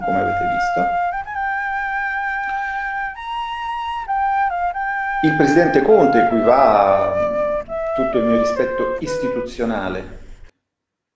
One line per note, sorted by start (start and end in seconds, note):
0.00 1.11 F5
1.11 1.22 G5
1.25 1.34 G#5
1.34 3.15 G5
3.15 4.05 A#5
4.07 4.50 G5
4.50 4.72 F5
4.73 5.86 G5
5.88 6.29 F5
6.29 6.73 E5
6.73 7.63 D5
7.68 8.13 E5
8.13 8.55 D5
8.55 9.00 C5
9.04 9.49 B4